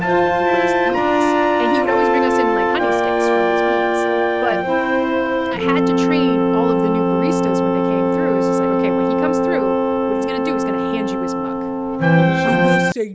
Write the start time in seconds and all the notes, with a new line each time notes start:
0.00 F4 C5 A5
0.45 E4
0.93 D4 D5 A#5
1.86 C4 A4 A5
2.78 A#3 D5 G5
4.62 C4 E4 C5
5.08 F5
5.53 F3 C4 A4
11.99 E3 C5 G5
12.50 F3